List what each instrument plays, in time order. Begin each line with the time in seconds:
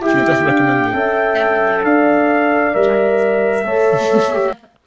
0.00 tuba E4, trombone G4, horn E5, trumpet G5
0.45 tuba D4, horn F5
0.92 tuba C#4, trombone A4, horn E5
1.83 tuba D4, horn D5, trumpet F5
2.73 tuba G3, trombone A#4, trumpet E5
3.64 tuba A3, trombone A4, horn C#5
4.32 trombone G4